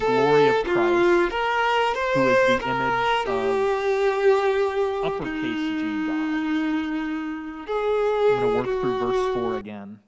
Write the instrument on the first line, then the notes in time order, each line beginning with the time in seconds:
violin
0.00 A4
0.66 F4
1.30 A#4
1.94 C5
2.61 A#4
3.25 G4
5.23 D#4
7.66 G#4
8.64 F#4